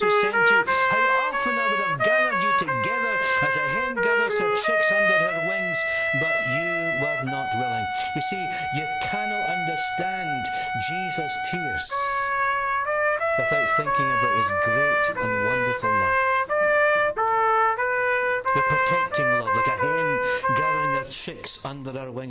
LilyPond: \new Staff \with { instrumentName = "trumpet" } { \time 4/4 \tempo 4 = 91 gis'8 ais'8 c''4 cis''4 dis''8 cis''8 | c''2 ais'8 gis'8 dis''4 | e''2. fis''4~ | fis''1~ |
fis''2 cis''4. d''8 | e''4 cis''4 d''4 b'4 | c''4 d''4 a'4 b'4 | c''4 d''8 c''8 b'4 c''4 | }